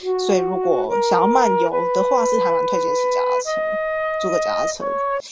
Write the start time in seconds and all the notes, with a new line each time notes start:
0.00 F#4
0.87 A#4
1.70 B4
3.44 D#5
4.79 C#5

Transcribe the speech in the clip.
所以如果想要漫游的话，是还蛮推荐骑脚踏车，租个脚踏车，